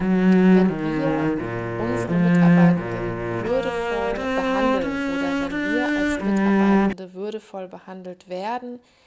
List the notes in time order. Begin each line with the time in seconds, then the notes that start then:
0.00 F#3
0.69 D#3
1.39 A#2
2.08 F3
2.76 A#2
3.46 A#3
4.16 C4
4.82 C#4
5.50 D4
6.20 G3